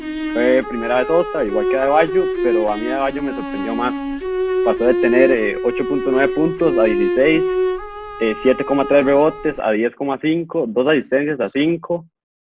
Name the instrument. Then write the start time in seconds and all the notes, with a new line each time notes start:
viola
0.00 D#4
0.62 G#4
1.48 F#4
1.79 G#4
2.07 F#4
2.35 F4
2.69 D#4
3.00 C#4
4.21 F#4
4.76 F4
5.37 F#4
6.59 F4
7.20 F#4
7.77 G#4